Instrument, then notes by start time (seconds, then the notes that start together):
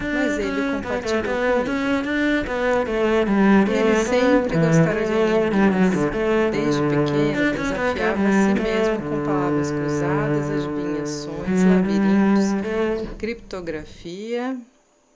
cello
0.00 D4
0.42 C#4
0.83 B3
1.03 A3
1.25 B3
1.66 C#4
2.04 D4
2.47 B3
2.86 A3
3.27 G3
3.66 A3
4.06 B3
4.53 E3
4.90 A3
5.52 G3
5.72 F#3
5.94 D3
6.12 A3
6.53 D3
7.34 D4
7.57 C#4
7.75 B3
7.97 A3
8.15 G3
8.58 A3
8.99 D3
11.47 F#3
11.83 G3
12.63 A3